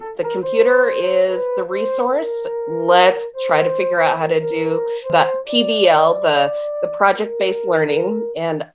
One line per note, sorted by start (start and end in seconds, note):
0.00 0.20 A4
0.22 0.42 A#4
0.42 1.25 C5
1.27 1.68 B4
1.68 2.10 C5
2.10 3.34 A#4
3.34 4.18 C5
4.19 5.02 A#4
5.02 5.44 C5
5.45 7.13 D5
7.14 8.39 A#4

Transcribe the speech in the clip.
The computer is the resource. Let's try to figure out how to do that PBL, the the project-based learning, and